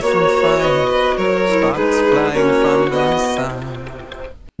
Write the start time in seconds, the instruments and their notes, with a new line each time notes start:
0.00 bassoon A#3, clarinet F#4, violin C#5
0.59 bassoon B3, violin D#5
0.88 violin B4
1.16 bassoon F#3, violin A#4 C#5
1.47 clarinet E4
1.73 bassoon G#3, clarinet D#4, violin G#4 B4
2.31 bassoon A#3, clarinet C#4, violin F#4 C#5
2.88 bassoon B3, clarinet B3, violin D#5